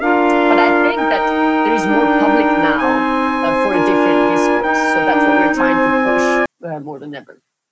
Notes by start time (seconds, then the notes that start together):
0.00 D4 F4 A#4 F5
0.93 D#4 G5
1.86 D4
2.77 C4 C5 G#5
3.69 D4 F4 A#4
4.62 D#4 G5
5.10 D4
5.53 C4 C5 G#5
6.03 F4 D5